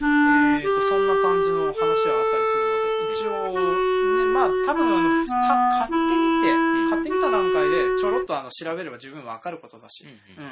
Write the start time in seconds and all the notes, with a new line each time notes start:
0.00 D4
0.62 G4
1.74 A4
3.52 F#4
4.71 E4
5.25 B3
5.88 E4
7.06 F#4